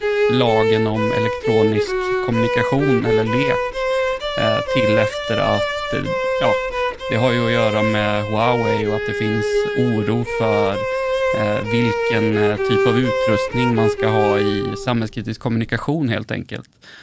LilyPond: \new Staff \with { instrumentName = "violin" } { \time 4/4 \tempo 4 = 129 gis'4 a'4 b'4 a'8. gis'16 | fis'4 b'4 g'8 a'8 b'4 | c''4 d''4 c''4 d''4~ | d''4 c''4. b'8 c''4~ |
c''2 ais'4 gis'4~ | gis'2 ais'4 c''4~ | c''4 ais'4. gis'8 g'4 | c''4 ais'8 gis'8 g'2 | }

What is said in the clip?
lagen om elektronisk kommunikation eller LEK eh, till efter att, eh, ja, det har ju att göra med Huawei och att det finns oro för Eh, vilken eh, typ av utrustning man ska ha i samhällskritisk kommunikation helt enkelt.